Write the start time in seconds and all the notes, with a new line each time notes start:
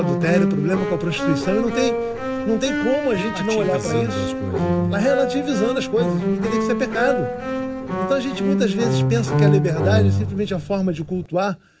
0.00 F3
0.25 G3
0.75 G#3
1.16 C#4
1.44 C4
1.69 A#3
2.17 C4
2.65 D4
3.11 D#4
3.60 G#3
3.83 A#3
4.06 C4
4.57 F3
5.03 B3
5.48 C4
5.97 F3
6.19 G3
6.45 A3
6.95 B3
7.40 C4
7.88 F#3
8.35 G3
8.81 C3
9.30 D3
9.78 G2